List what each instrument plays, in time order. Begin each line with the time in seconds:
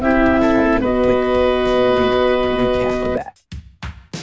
0.00 tuba C4, viola E4, oboe G4, clarinet E5
0.40 oboe A4
0.80 tuba B3, viola F#4, oboe B4, clarinet D#5